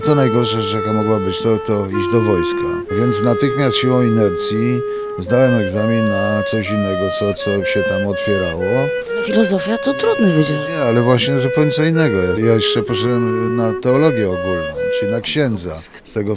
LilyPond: \new Staff \with { instrumentName = "clarinet" } { \time 4/4 \tempo 4 = 126 a'1 | f'2 gis'2~ | gis'2. c''4 | cis''2 dis''4. cis''8 |
c''4 cis''4 b'4 ais'8 c''8 | cis''2.~ cis''8 b'8~ | b'4 ais'4 gis'4 fis'4~ | fis'4 b'4 cis''4 b'4 | }